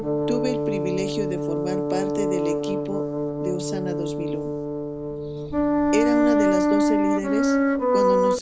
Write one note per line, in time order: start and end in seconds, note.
0.00 5.48 D3
5.51 7.22 D4
7.22 7.78 C#4
7.78 8.36 B3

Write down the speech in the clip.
Tuve el privilegio de formar parte del equipo de Osana 2001. Era una de las 12 líderes cuando nos